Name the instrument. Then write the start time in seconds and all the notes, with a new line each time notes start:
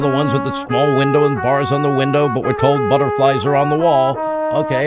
trombone
0.00 C#4
0.69 G#4
1.36 F#4
2.43 G#4
2.58 A4
2.74 G#4
3.45 F#4
3.79 E4
4.14 D#4